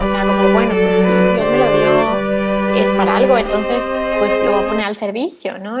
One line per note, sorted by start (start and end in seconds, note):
0.00 0.69 G3
0.00 0.68 G4
0.00 0.69 B4
0.00 3.44 D5
0.68 1.37 F#3
0.68 1.37 A4
0.68 1.03 A4
1.03 1.37 B4
1.37 2.06 D3
1.37 1.72 G4
1.37 2.04 C5
1.72 2.06 F#4
2.04 3.44 G3
2.04 4.11 G4
2.04 3.42 B4
3.45 4.81 C4
3.45 4.81 C5
3.45 4.81 D#5
4.11 4.80 G#4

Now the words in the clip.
O sea, como, bueno, pues si Dios me lo dio, es para algo, entonces, pues lo voy a poner al servicio, ¿no?